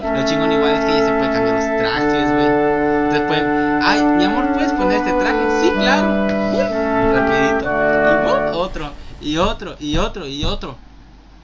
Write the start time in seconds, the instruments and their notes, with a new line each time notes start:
0.00 bassoon A3, clarinet C#4, oboe A4, flute E5
1.92 bassoon D3, clarinet D4, flute F#5
3.83 bassoon D4
4.28 bassoon C#4
4.75 bassoon B3, oboe B4
5.26 bassoon A3
5.73 bassoon G3, flute E5
6.68 bassoon A3, clarinet C#4, oboe A4
7.14 oboe G4
7.62 bassoon D3, clarinet A3, oboe F#4, flute D5